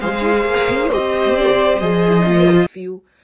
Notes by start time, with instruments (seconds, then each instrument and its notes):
0.00 cello G#3, viola G#4, violin C5 F5
0.44 cello A#3
0.91 cello C4, viola G4, violin D#5
1.35 violin D5
1.78 cello F3, viola G#4, violin D#5
2.25 viola F4